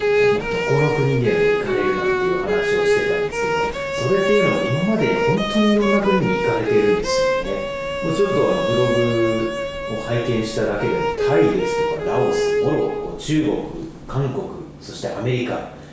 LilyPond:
\new Staff \with { instrumentName = "violin" } { \time 4/4 \tempo 4 = 145 gis'4 ais'2 gis'4 | fis'2 gis'2 | ais'4 cis''2. | ais'4 dis''4 cis''8 b'8 ais'4 |
gis'4 c''4 cis''2~ | cis''1~ | cis''2 ais'4 gis'4 | ais'4 gis'2. | }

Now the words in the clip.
はい。まあ、どこの国でも行かれるなんていう話をしてたんですけどそれっていうのも今までに本当にいろんな国に行かれてるんですよね。もうちょっとあのブログを拝見しただけでもタイですとかラオスモロッコ中国韓国そしてアメリカ。